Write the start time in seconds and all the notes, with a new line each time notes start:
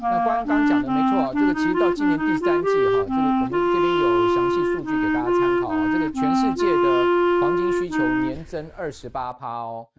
0.00 A#3
0.44 D4
0.83 C4
1.32 D4
1.52 D#4
1.73 F4
1.96 D4
2.16 D#4
2.40 F4
2.62 G4
3.05 C4
3.49 F4
4.82 D#4
5.22 F4
5.65 D#4
6.13 C4
6.55 F4
7.87 D#4